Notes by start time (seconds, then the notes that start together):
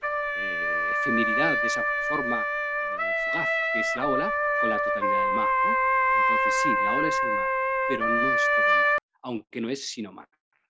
0.02 D5
2.98 E5
4.00 D5
5.00 C5
8.00 D5